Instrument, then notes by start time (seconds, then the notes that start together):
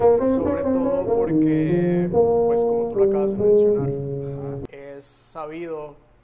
tuba
0.00 A#3
0.19 C4
0.44 C#4
0.64 C4
0.83 C#4
1.06 A#3
1.26 D#3
1.68 F3
2.13 A#3
2.94 G3
3.38 G#3
3.78 C#3